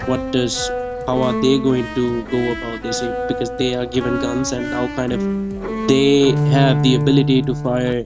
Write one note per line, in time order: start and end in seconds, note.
0.00 0.54 C4
0.54 1.10 B3
1.14 1.69 A3
1.69 2.26 D#4
2.28 2.81 E4
2.81 3.95 B3
3.99 4.55 C#4
4.56 5.07 D4
5.07 5.64 G3
5.66 6.23 A3
6.23 7.92 D3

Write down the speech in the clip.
what does how are they going to go about this? Because they are given guns and now kind of they have the ability to fire